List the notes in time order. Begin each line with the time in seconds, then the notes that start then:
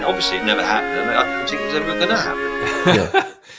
0.00 A#3 C#4 A#4 F#5
0.38 C4 D#4
0.73 C#4 F4 G#4 F5
1.14 C#5
1.29 F#4
1.45 G#3 G#4 D#5
1.84 D#4 C5
2.20 C#4 F4 G#4 C#5